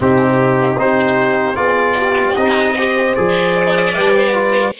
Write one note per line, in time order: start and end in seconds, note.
0.00 0.77 C3
0.00 0.75 C4
0.00 0.79 D#4
0.00 0.79 G4
0.77 1.56 C4
0.77 1.55 D#4
0.77 1.56 G4
0.77 1.56 C5
1.55 2.35 B3
1.55 2.34 F4
1.55 1.96 G#4
1.55 2.35 D5
1.97 2.76 G4
2.35 3.15 C4
2.35 2.77 D#4
2.35 3.14 D#5
2.77 3.16 G4
2.77 3.95 C5
3.15 3.95 F3
3.15 3.95 G#4
3.15 4.72 D5
3.95 4.72 G3
3.95 4.33 G4
3.95 4.72 B4
4.33 4.72 F4